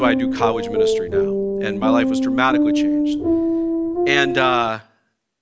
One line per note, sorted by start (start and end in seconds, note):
0.00 0.36 C4
0.39 0.73 A#3
0.73 1.09 A3
1.11 1.81 G3
1.81 2.48 C4
2.48 3.19 D4
3.23 3.94 E4
3.94 4.66 F4